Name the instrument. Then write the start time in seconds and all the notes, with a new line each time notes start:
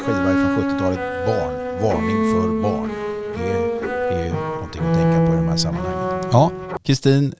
double bass
0.00 C#4
0.94 B3
1.92 A3
2.87 G#3
3.35 A#3
3.84 B3
4.32 D#3
4.80 E3
5.75 F#3